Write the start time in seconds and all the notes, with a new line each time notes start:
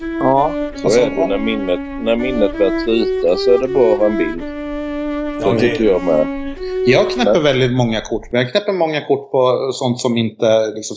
0.00 E4
0.35 D4
0.73 C#4
2.17 D4
2.53 E4
2.88 F#4
3.28 G4
3.66 F#4
3.99 E4
4.39 D4
5.82 C#4
6.56 F#4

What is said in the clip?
Ja. Så Alltså, är det ju. När minnet, när minnet börjar tryta så är det bra att ha en bild. Ja, det tycker jag med. Jag knäpper väldigt många kort, men jag knäpper många kort på sånt som inte liksom